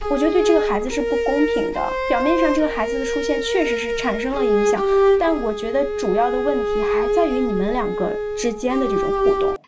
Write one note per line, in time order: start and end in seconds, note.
0.01 0.88 G#4
0.90 1.74 A#4
1.74 2.58 C5
2.58 4.32 A#4
4.33 4.77 G#4
4.77 5.21 G4
5.22 8.70 G#4
8.70 9.56 G4